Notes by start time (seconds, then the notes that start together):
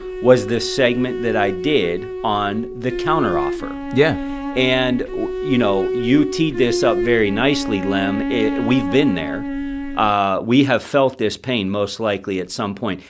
0.00 F#4
2.88 F4
3.59 C#4
5.07 F#4
6.52 F4
7.23 C#4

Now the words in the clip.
was the segment that I did on the counteroffer. Yeah. And you know, you teed this up very nicely, Lem. It, we've been there. Uh, we have felt this pain most likely at some point.